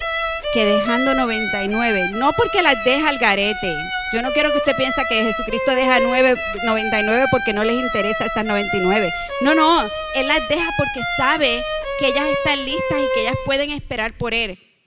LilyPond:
\new Staff \with { instrumentName = "violin" } { \time 4/4 \tempo 4 = 142 e''4 d''4 e''4 fis''4 | g''4 e''2. | fis''2 d''4 e''4~ | e''4 c''2 e''8 f''8 |
g''2 e''2 | f''2 cis''4 dis''4~ | dis''4 gis''4 f''4 dis''4 | cis''2 c''2 | }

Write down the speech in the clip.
que dejando 99, no porque las deja al garete. Yo no quiero que usted piense que Jesucristo deja 99 porque no les interesa esas 99. No, no, Él las deja porque sabe que ellas están listas y que ellas pueden esperar por Él.